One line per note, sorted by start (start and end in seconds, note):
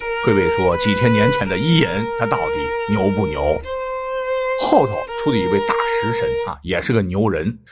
0.00 0.70 A#4
0.71 1.43 B4
1.44 3.61 A#4
3.63 5.07 C5
5.07 6.48 A#4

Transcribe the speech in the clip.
各位说，几千年前的伊尹，他到底牛不牛？后头出了一位大食神啊，也是个牛人。